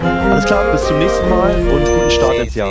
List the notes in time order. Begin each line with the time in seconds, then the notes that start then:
0.00 F3 C4 G#4 F5
0.20 G3 A#4
0.40 G#3 G#4 C5
0.60 A#3
0.82 C4 G4 D#5
1.03 A#3
1.25 A3 F4
1.42 F3
1.62 A#3 A#4 D5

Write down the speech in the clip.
Alles klar, bis zum nächsten Mal und guten Start ins Jahr.